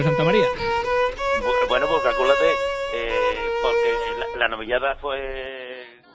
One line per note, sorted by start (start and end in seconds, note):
0.00 0.56 B4
0.58 0.84 A#4
0.84 1.11 B4
1.17 1.41 C#5
1.41 1.68 B4
1.68 3.07 C#5
3.09 3.35 B4
3.35 4.46 A#4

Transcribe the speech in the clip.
de Santa María? Bueno, pues calculate, eh, porque la, novillada fue